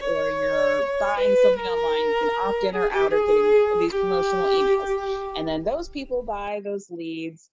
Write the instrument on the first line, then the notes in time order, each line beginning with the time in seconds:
violin
0.00 C#5
1.17 B4
1.56 A#4
2.71 G#4
2.93 G4
3.11 G#4
3.91 G4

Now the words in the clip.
or you're buying something online, you can opt in or out or getting these promotional emails. And then those people buy those leads.